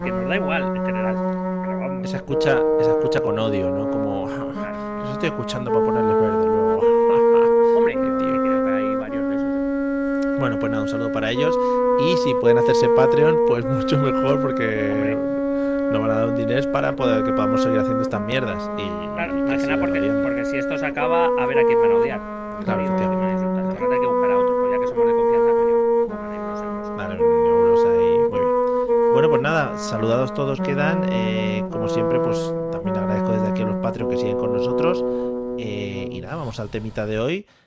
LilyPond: \new Staff \with { instrumentName = "bassoon" } { \time 4/4 \tempo 4 = 53 fis2 dis4 cis4 | gis4 a4 ais4 c'4 | cis'2 b4 ais4 | c'4 cis'2 c'4 |
gis4 cis'4. b8 ais8 gis8 | fis4 b4 ais4 gis4 | ais4 b8 ais8 gis4 fis4 | e4 fis4 b,2 | }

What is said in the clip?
que nos da igual en general. Esa escucha, esa escucha con odio, ¿no? Como los estoy escuchando para ponerles verde luego. Hombre, yo creo que hay varios de esos, ¿eh? Bueno, pues nada, un saludo para ellos. Y si pueden hacerse Patreon, pues mucho mejor porque nos van a dar un dinero para poder que podamos seguir haciendo estas mierdas. Y, claro, imagina porque, porque si esto se acaba, a ver a quién van a odiar. También te digo, a quién van a insultar. Se van a tener que buscar a otro. Pues ya que somos de confianza, coño, pongan ahí unos euros. Dale, un euros ahí. Muy bien. Bueno, pues nada, saludados todos quedan. Eh, como siempre, pues también agradezco desde aquí a los Patreon que siguen con nosotros. Eh, y nada, vamos al temita de hoy.